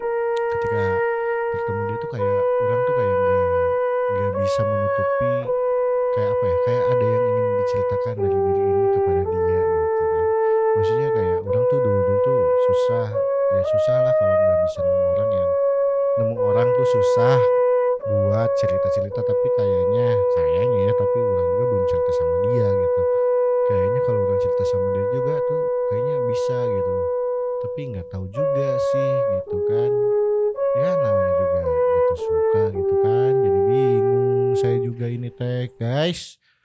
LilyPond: \new Staff \with { instrumentName = "horn" } { \time 4/4 \tempo 4 = 55 ais'2 b'2 | cis''4 b'2~ b'8 g'8~ | g'8 a'2 b'4. | cis''8 dis''4 cis''4. b'4~ |
b'8 cis''4 b'2~ b'8~ | b'1~ | b'2 cis''4 gis'4 | cis''4 b'8 a'8 g'2 | }